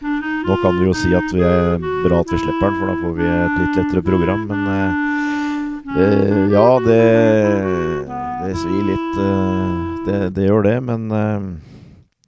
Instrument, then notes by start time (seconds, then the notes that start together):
clarinet
0.01 D4
0.20 D#4
0.43 F4
0.90 D#4
1.35 G#4
1.78 F#4
2.24 E4
3.14 D4
4.02 E4
4.47 D4
5.83 C#4
6.27 D4
6.48 G4
6.73 F#4
6.95 E4
7.12 D4
7.40 E4
7.60 F#4
8.04 B3
8.50 E4